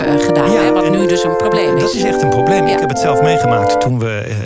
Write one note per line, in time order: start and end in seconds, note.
0.00 0.50 D4
0.00 1.94 F4
0.00 0.98 A#4
0.00 0.97 D5
0.50 0.98 D#4
0.97 1.95 F4
0.97 1.94 A4
0.97 1.94 C5
1.94 2.93 B3
1.94 2.91 D4
1.94 2.91 G4
1.94 2.92 G5
2.91 3.89 A3
2.91 3.39 C4
2.91 3.40 A4
2.91 3.89 F5
3.40 3.89 D4
3.40 3.89 B4